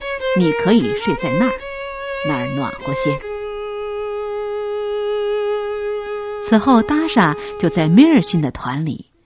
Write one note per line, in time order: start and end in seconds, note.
0.00 0.20 C#5
0.20 0.39 C5
0.39 0.79 A#4
0.81 0.99 G#4
0.99 1.18 A#4
1.18 1.58 C5
1.59 2.79 C#5
2.80 3.20 C5
3.21 8.41 G#4